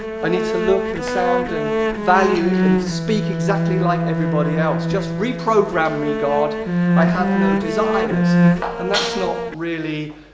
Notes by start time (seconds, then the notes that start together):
0.00 A3
0.97 B3
1.47 A3
1.95 G#3
2.38 F#3
2.90 E3
5.72 A3
6.65 F3
7.16 G3
7.61 A3
8.11 F3
8.57 A#3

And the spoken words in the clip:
I need to look and sound and value and speak exactly like everybody else. Just reprogram me, God. I have no desires. And that's not really